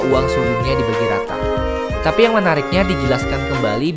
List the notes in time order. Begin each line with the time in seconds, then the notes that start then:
0.00 F3 F4 A4 C5
0.62 A#3 A#4 C#5
1.27 C4 D#4 G#4 D#5
1.60 A#4
1.91 G#3 G#4 C5
2.54 C#4 C#5 F5
3.20 G4 A#4
3.52 F4